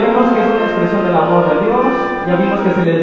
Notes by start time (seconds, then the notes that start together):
0.00 A3 C4 C5 F5
0.55 F4 D#5
1.12 A#3 A#4 D5
1.67 B3 D5 G5
2.26 C4 E4 C5
2.57 A#4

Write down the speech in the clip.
vimos que es una expresión del amor de Dios, ya vimos que se les